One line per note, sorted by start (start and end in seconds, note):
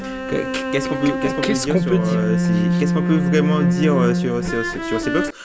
0.00 1.67 C4
1.68 4.45 F3
4.47 4.75 F4
4.76 5.02 E4
5.02 5.30 D4